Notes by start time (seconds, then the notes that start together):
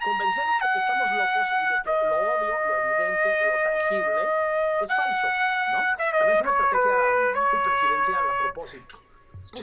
0.00 A#5
0.60 F#5
1.85 D#5
4.88 F#5
5.98 E5
6.12 D#5
6.45 C#5
6.73 B4
7.34 C#5